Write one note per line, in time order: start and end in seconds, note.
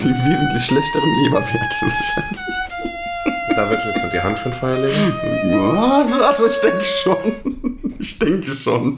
0.00 0.67 F#5
0.67 1.34 A#5
1.34 2.35 G#5
2.35 2.69 F#5
2.69 4.71 F5
4.71 6.06 D#5
6.06 7.41 C#5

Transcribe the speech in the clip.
die wesentlich schlechteren Leberwerte wahrscheinlich. Da würde ich jetzt die Hand für ein Feuer legen. Also ich denke schon. Ich denke schon.